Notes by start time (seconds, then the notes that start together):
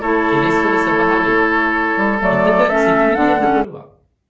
0.00 A3 E4 A4 C#5
1.97 G3
2.19 F#3 A3 D5
2.66 A3 C#4 E5
3.14 D3 D4 F#5
3.40 C#4